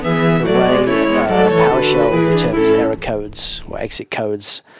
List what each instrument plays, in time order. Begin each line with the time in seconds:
0.00 cello E3, viola B3, violin G#4 E5
0.42 cello F#3, viola A3, violin F#4 D5
0.64 cello G#3, viola B3
0.85 cello A3, viola C#4, violin E4 C#5
1.07 cello G#3, viola B3
1.27 cello F#3, viola A3, violin A4 D5
1.48 cello E3, violin C#5
1.69 cello D3, viola F#4, violin B4
2.11 cello E3, viola E4, violin G#4
2.32 viola D4
2.51 cello A2, viola C#4, violin E4 A4